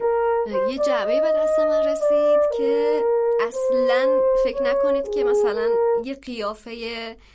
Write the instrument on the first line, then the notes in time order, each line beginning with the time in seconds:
horn
0.00 A#4
0.51 C5
0.77 D5
1.01 D#5
2.00 D5
2.50 A#4
3.52 C5
4.52 C#5
5.04 G#4
5.53 A#4